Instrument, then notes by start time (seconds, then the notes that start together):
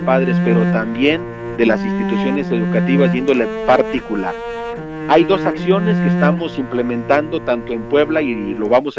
cello
0.00 F3
0.80 A#2
1.61 G3
2.39 F3
3.17 A3
3.99 A#3
4.76 D#3
5.57 F3
6.40 A#2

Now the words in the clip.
padres, pero también de las instituciones educativas de particular. Hay dos acciones que estamos implementando tanto en Puebla y lo vamos